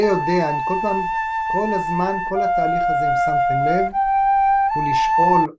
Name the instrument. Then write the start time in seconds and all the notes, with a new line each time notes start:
flute
0.00 A5
2.33 F5
3.91 G5
4.69 A5